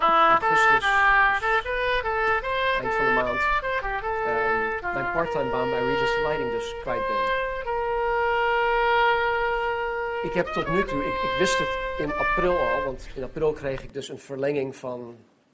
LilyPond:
\new Staff \with { instrumentName = "oboe" } { \time 4/4 \tempo 4 = 149 e'4 a'4 g'4. a'8 | b'4 a'4 c''4 a'4 | d''4 c''8 g'8 a'2 | f'4 ais'2.~ |
ais'4 c''2 ais'4~ | ais'1~ | ais'2 dis''8 cis''8 c''4~ | c''2 d''4 c''4 | }